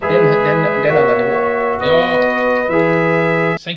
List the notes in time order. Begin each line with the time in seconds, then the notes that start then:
0.01 G#3 G#4 B4 E5
0.88 A#3 F#4 C#5
1.79 B3 B4 D#5
2.68 E3 G#4 E5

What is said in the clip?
det är, en, det är, en, det är en annan nivå. Ja, sen